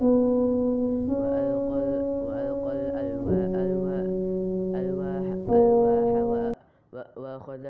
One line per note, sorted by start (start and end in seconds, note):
0.00 1.07 B3
1.07 3.25 C#4
3.28 5.46 F#3
5.47 6.54 A#3